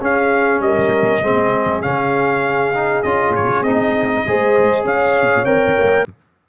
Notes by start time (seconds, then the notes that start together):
0.00 C#4 G#4 F5
0.59 G3 A#4 D#5
1.22 G#3 C4 G#4
1.81 C#3 C#4 F5
2.73 D#4
3.02 C#4 F4 D#5
3.35 C#5
3.62 C4 D#4 D#5
4.25 G#3 G#4 C5
4.84 C#4 C#5 F5
5.44 C4 A#4 G5
5.78 A#3